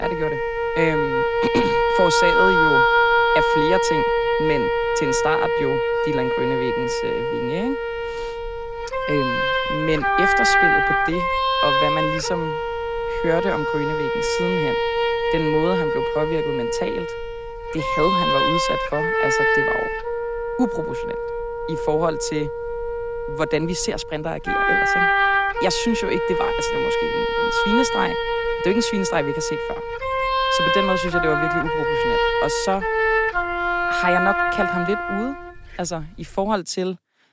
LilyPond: \new Staff \with { instrumentName = "oboe" } { \time 4/4 \tempo 4 = 54 ais'1~ | ais'1 | c''4 g'4 c''4 ais'4~ | ais'1 |
c''4 a'4 ais'2~ | ais'2 g'4 ais'4~ | ais'2. c''4 | f'8 ais'4 a'8 f'2 | }